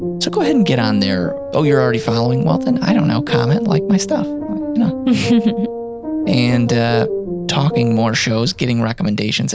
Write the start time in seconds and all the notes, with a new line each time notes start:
0.00 F3
0.42 A#3
0.78 C4
1.22 C#4
1.62 A3
2.05 A#3
2.46 C4
2.85 D4
3.28 A#3
3.68 G3
4.09 D4
4.40 D#4
4.60 D4
4.80 C4
5.23 A#3
6.03 D#4
6.24 D4
6.48 C4
6.66 A#3
6.89 A3
7.07 G3
7.26 F3
7.70 A#3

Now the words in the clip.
So go ahead and get on there. Oh, you're already following? Well, then I don't know. Comment, like my stuff, you know, and uh, talking more shows, getting recommendations.